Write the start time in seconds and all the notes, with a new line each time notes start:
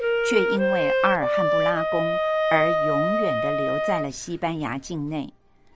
0.00 A#4
0.57 C5
1.19 D5
1.73 D#5